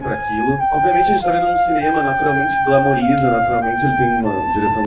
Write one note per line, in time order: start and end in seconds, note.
0.00 0.60 G#5
0.60 1.20 G5
1.21 1.80 F5
1.80 3.01 G5
3.01 3.61 F5
3.61 4.21 G5
4.24 4.85 A5